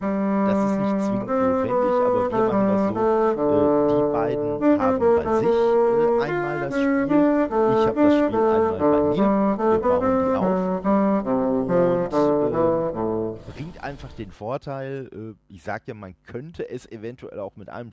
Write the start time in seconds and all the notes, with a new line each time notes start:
0.01 G3
1.26 C4
1.67 B3
2.31 A3
2.50 G3
2.93 A3
3.35 D3
4.59 D4
4.78 C4
4.99 A#3
5.24 A3
5.42 A#3
6.26 F4
6.69 C#4
7.07 D4
7.49 A3
7.95 D4
8.31 A3
8.77 D3
9.16 G3
9.57 A3
9.81 B3
9.99 C4
10.39 F#3
10.83 G3
11.23 C3
11.67 F3
12.10 D3
12.50 E3
12.92 A2